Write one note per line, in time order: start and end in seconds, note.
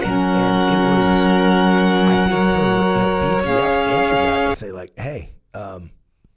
0.00 3.43 F#3
0.00 2.29 C#4
0.00 2.29 A#4
0.00 3.40 F#5
2.29 3.43 A#4
2.29 4.54 C#5
3.43 4.54 C#4
3.43 4.54 G#4
3.43 4.54 F5